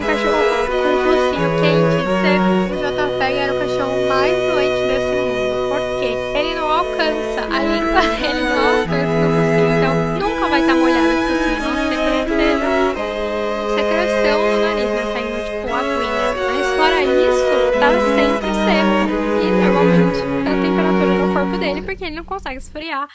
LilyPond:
<<
  \new Staff \with { instrumentName = "violin" } { \time 4/4 \tempo 4 = 88 e''4 dis''4 cis''2 | dis''1~ | dis''2. e''4 | fis''4 e''2 gis''4~ |
gis''2 e''4 dis''4~ | dis''2. e''4 | fis''4 dis''4 e''4 dis''8 cis''8 | b'2 ais'2 | }
  \new Staff \with { instrumentName = "violin" } { \time 4/4 b'2. ais'4 | b'1~ | b'1~ | b'8 a'8 gis'2 b'4~ |
b'4 dis''4 gis'8 ais'8 c''4~ | c''2. cis''4~ | cis''4 b'2 ais'4 | gis'2 fis'2 | }
  \new Staff \with { instrumentName = "viola" } { \time 4/4 gis'4 fis'4 gis'4 fis'4~ | fis'1~ | fis'2. e'4 | dis'4 b2 e'4~ |
e'4 dis'4 e'8 fis'8 gis'4~ | gis'1 | fis'2 b8 cis'8 dis'4~ | dis'4 cis'2. | }
  \new Staff \with { instrumentName = "cello" } { \time 4/4 gis8 ais8 b4 e4 fis4 | b,1~ | b,2 a4 gis8 a8 | b4 e2 e'4~ |
e'8 dis'8 cis'8 c'8 cis'4 gis4~ | gis2. cis'8 b8 | ais4 b8 ais8 gis4 g4 | gis8 fis8 f8 cis8 fis2 | }
>>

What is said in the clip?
um cachorro com um focinho quente e seco, o JPEG era o cachorro mais doente desse mundo. Porque ele não alcança, a língua dele não alcança no focinho. Então, nunca vai estar molhado esse focinho, a não ser que ele esteja com secreção no nariz, né? Saindo tipo aguinha. Mas fora isso, tá sempre seco. E normalmente da temperatura do corpo dele, porque ele não consegue esfriar